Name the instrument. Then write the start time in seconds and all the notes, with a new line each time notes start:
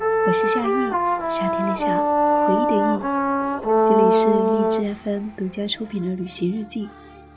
trombone
0.00 A4
0.63 G4
0.91 F4
1.19 E4
1.78 D4
3.01 C#4
3.64 A3